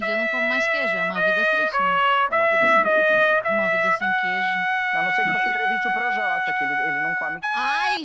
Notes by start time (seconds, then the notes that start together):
0.01 E5
1.14 D#5
1.72 C#5
2.31 E5
2.84 D#5
3.44 E5
4.00 F#5
7.42 G#5